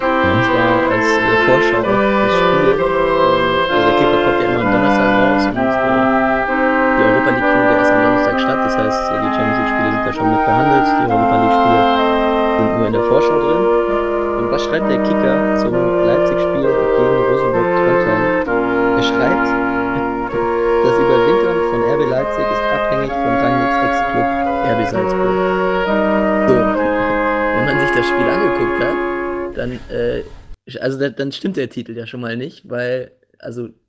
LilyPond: <<
  \new Staff \with { instrumentName = "flute" } { \time 4/4 \tempo 4 = 65 c''2 d''4 c''4 | f''2 e''4 c''4 | d''4 dis''2 g''4 | f''4 dis''4 d''2 |
dis''4 d''4 c''2 | ais'2 cis''2 | dis''4 f''2 cis''4 | dis''4 c''4 cis''2 | }
  \new Staff \with { instrumentName = "oboe" } { \time 4/4 g'4 a'4 b'4 c''4~ | c''4 b'4 g'2~ | g'2 gis'4 ais'4 | c''2 ais'2~ |
ais'2. a'4 | f'2 ais'2 | c''4 cis''4. b'8 ais'4~ | ais'4 gis'2. | }
  \new Staff \with { instrumentName = "clarinet" } { \time 4/4 e'4. f'8 g'2 | f'4 d'4 c'4 dis'4 | d'4 c'2 dis'8 d'8 | c'2 f'2 |
dis'4 f'4 g'4 f'8 dis'8 | cis'2 f'2 | gis'2. fis'4 | dis'2 f'2 | }
  \new Staff \with { instrumentName = "bassoon" } { \time 4/4 c'8 b8 a4 g8 f8 e4 | d4 g4 c4 c'4 | b4 c'4 gis4 dis'4 | a2 ais4 gis4 |
g4 f4 dis4 f4 | ais,2 ais2 | gis4 cis'4 cis4 fis4 | g4 gis4 cis2 | }
>>